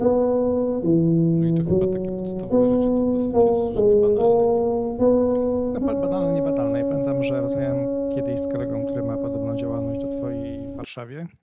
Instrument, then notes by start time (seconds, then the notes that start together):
tuba
0.00 B3
0.82 E3
1.69 F#3
2.50 B3
3.33 A#3
3.76 G#3
4.17 A#3
4.98 B3
5.80 C#4